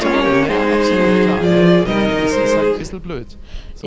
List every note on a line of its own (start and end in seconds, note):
0.00 0.48 A#3
0.00 0.48 C#4
0.00 0.23 F4
0.00 0.47 C#5
0.23 0.46 G4
0.47 0.90 G#3
0.47 1.38 D#4
0.47 1.87 G#4
0.47 1.40 C5
0.90 1.37 F#3
1.38 1.86 F3
1.38 1.85 F4
1.38 1.85 D5
1.85 2.09 G3
1.85 2.79 D#4
1.85 2.58 A#4
1.85 2.30 D#5
2.10 2.33 D#3
2.30 2.81 G#3
2.30 2.77 C5
2.58 2.81 G#4